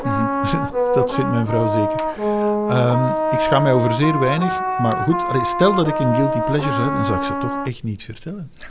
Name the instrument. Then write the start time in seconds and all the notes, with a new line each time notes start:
trombone
0.00 C#4
0.72 B3
1.10 C#4
1.46 D#4
2.16 G#3
2.92 D#4
4.01 F4
4.39 F#4
5.10 F4
5.84 D#4
6.60 C#4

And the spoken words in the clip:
Mm -hmm. dat vindt mijn vrouw zeker. Um, ik schaam mij over zeer weinig. Maar goed, allee, stel dat ik een guilty pleasure zou hebben, dan zou ik ze toch echt niet vertellen.